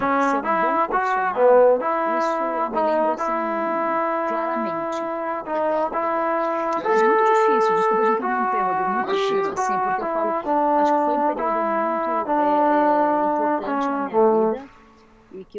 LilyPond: \new Staff \with { instrumentName = "trombone" } { \time 4/4 \tempo 4 = 132 cis'4 e'4 fis'4 b4 | e'2 dis'4 e'4~ | e'1 | dis'4 e'2 a'4~ |
a'2 fis'2 | g'4 fis'4 e'4 d'4~ | d'4 e'2 d'4~ | d'2 cis'4 a4 | }